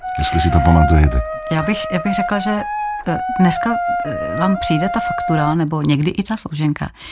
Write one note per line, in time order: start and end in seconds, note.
0.00 0.49 F#5
0.49 0.99 F5
1.03 2.04 D#5
2.04 2.29 F5
2.30 2.52 F#5
2.52 3.02 G#5
3.05 3.55 F#5
3.55 4.04 F5
4.04 4.54 D#5
4.54 5.54 F5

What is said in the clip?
jestli si to pamatujete. Já bych, já bych řekla, že eh, dneska vám přijde ta faktura nebo někdy i ta složenka